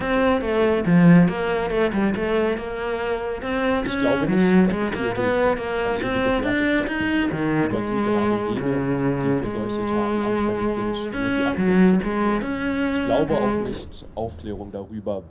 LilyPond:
\new Staff \with { instrumentName = "cello" } { \time 4/4 \tempo 4 = 140 c'4 a4 f4 ais4 | a8 g8 a4 ais2 | c'4 cis'4 fis4 gis8 ais8 | b4 ais4 c'4 d'4 |
dis'4 dis4 gis2 | cis2 gis2~ | gis2 cis'4 fis4 | gis4 cis'2 gis4 | }